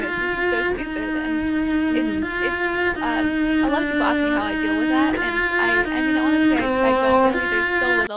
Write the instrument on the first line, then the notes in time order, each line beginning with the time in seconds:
cello
0.00 F4
0.77 D#4
2.22 F4
2.95 D#4
3.68 D4
4.40 D#4
5.16 F4
5.84 D#4
6.60 C4
7.33 F4